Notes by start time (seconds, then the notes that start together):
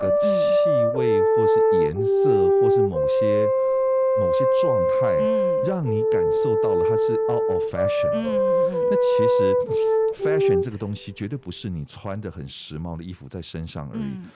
0.00 D5
0.94 A4
1.94 G4
2.92 C5
5.84 A4
7.74 D5
8.23 C5
8.71 B4
9.66 A4
10.19 G4